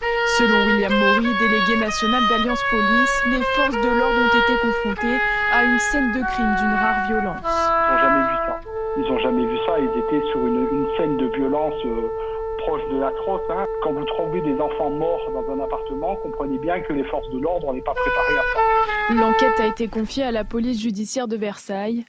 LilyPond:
\new Staff \with { instrumentName = "oboe" } { \time 4/4 \tempo 4 = 97 ais'4. c''8 cis''4 dis''4 | cis''4. c''8 ais'2 | gis'2 fis'2 | e'2 a'2~ |
a'1~ | a'1~ | a'1~ | a'4 b'4 a'8 gis'8 a'4 | }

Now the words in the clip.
Selon William Maury, délégué national d'Alliance Police, les forces de l'ordre ont été confrontées à une scène de crime d'une rare violence. Ils n'ont jamais vu ça. Ils n'ont jamais vu ça. Ils étaient sur une, une scène de violence euh, proche de l'atroce. Hein. Quand vous trouvez des enfants morts dans un appartement, comprenez bien que les forces de l'ordre n'est pas préparées à ça. L'enquête a été confiée à la police judiciaire de Versailles.